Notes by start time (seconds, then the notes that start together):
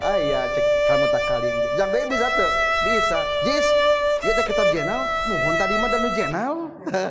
0.01 D5
2.10 E5
3.13 D5
4.22 E5
4.48 D5
4.76 E5